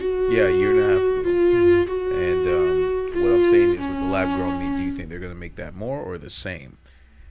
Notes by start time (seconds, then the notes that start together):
0.00 F#4
1.24 F4
1.87 F#4
3.14 F4
3.77 C#4